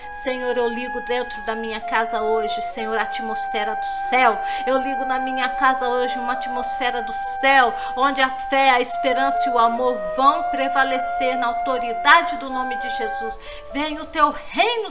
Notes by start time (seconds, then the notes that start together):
0.00 G#5
1.80 F5
2.71 G5
8.85 F5
9.76 D#5
10.20 F5
12.46 G5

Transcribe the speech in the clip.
Senhor, eu ligo dentro da minha casa hoje, Senhor, a atmosfera do céu. Eu ligo na minha casa hoje uma atmosfera do céu, onde a fé, a esperança e o amor vão prevalecer na autoridade do nome de Jesus. Vem o teu reino,